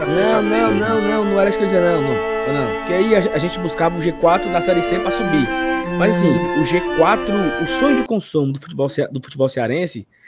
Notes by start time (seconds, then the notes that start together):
0.00 B3 F#4 D5 G5
0.39 C#4 E4 A4
0.82 D4 F#5
1.19 A3 C#4 E5
4.25 D4 F4 F5
4.44 C4
4.65 A#3 D5
4.85 A3
5.05 A#3 G5
5.24 G3
5.45 C4 E4 C5
5.84 F3 F4 A5
6.46 F4
6.69 E4
6.84 D4 D5
7.08 C4
7.25 A#3 G5
7.66 C4 E4 C5
7.85 G4